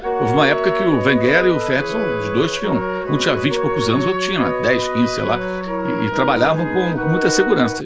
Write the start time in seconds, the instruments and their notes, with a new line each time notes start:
0.00 bassoon A#3, clarinet F#4, oboe C#5, flute F#5
0.47 flute E5
0.87 bassoon B3, flute D#5
1.30 clarinet G#4, oboe B4
1.54 clarinet A4
1.74 bassoon E3, clarinet G#4, flute C#5
2.60 bassoon F#3, clarinet F#4, oboe A#4
3.04 bassoon G#3, oboe B4
3.47 bassoon A#3, oboe C#5
3.93 bassoon F#3
4.35 bassoon B3, flute D#5
4.75 oboe B4
5.23 bassoon F#3, flute C#5
5.65 clarinet E4, oboe A#4
6.08 bassoon G#3, clarinet D#4, flute B4
6.54 oboe G#4
6.95 bassoon D#3, oboe F#4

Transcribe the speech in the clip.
Houve uma época que o Wenger e o Ferguson, os dois tinham, um tinha vinte e poucos anos, o outro tinha dez, quinze, sei lá, e, e trabalhavam com, com, muita segurança.